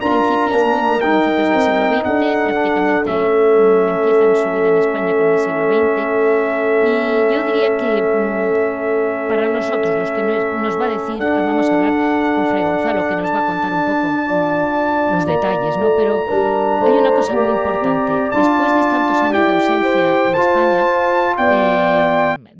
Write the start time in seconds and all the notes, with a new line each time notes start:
0.00 D4 F4 A#4 A#5
0.50 A#3 D4
1.00 D#4 G5
1.53 C4
2.03 D4 A4 F#5
2.53 D4
3.06 A3 C#4 E5
11.18 D4 F#5
13.23 A5
14.24 F4 D5
15.26 A#3 A#5
15.78 A3
16.26 G3 D4 A#4
16.79 A3 C5
17.26 G4 D5
17.33 A#3
17.81 C4
18.31 D4 F4 A5
19.29 E4 G4 G5
19.82 C5
20.33 F4 A5
21.37 B3 D5 G5